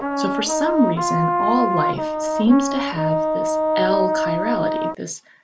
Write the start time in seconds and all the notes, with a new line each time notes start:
0.00 C#4
0.46 D#4
0.96 F4
1.95 D#4
2.48 C#4
2.95 D#4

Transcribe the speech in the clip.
So for some reason, all life seems to have this L chirality, this